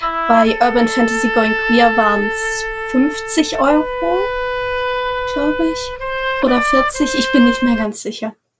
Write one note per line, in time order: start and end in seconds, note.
0.01 0.46 E4
0.46 3.64 A4
3.66 5.99 B4
5.99 6.45 C5
6.46 6.92 D5
6.94 7.85 C5